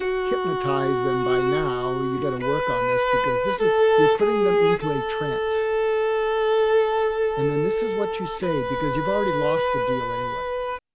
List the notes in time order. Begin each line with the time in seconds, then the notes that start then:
0.00 F#4
2.41 B4
3.58 A4
4.19 G#4
4.80 A4
8.42 B4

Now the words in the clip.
hypnotized them by now, you got to work on this because this is, you're putting them into a trance. And then this is what you say because you've already lost the deal anyway.